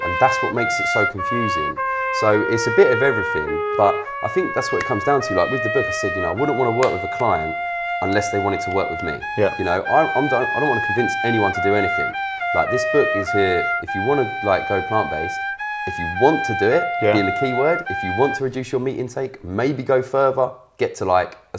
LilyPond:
\new Staff \with { instrumentName = "trumpet" } { \time 4/4 \tempo 4 = 104 c''4 f''4 cis''4 c''4 | ais'2 gis'4 cis''4~ | cis''4 dis''2 f''4~ | f''1 |
gis''4 g''4 gis''4 g''4 | f''4 g''8 f''8 dis''4 f''4 | g''2. gis''4 | g''4 f''2 g''4 | }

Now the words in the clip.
And that's what makes it so confusing. So it's a bit of everything, but I think that's what it comes down to. Like with the book, I said, you know, I wouldn't want to work with a client unless they wanted to work with me. Yeah. You know, I, I'm don't, I don't want to convince anyone to do anything. Like this book is here. If you want to like go plant-based, if you want to do it, Yeah. being the key word. If you want to reduce your meat intake, maybe go further, get to like a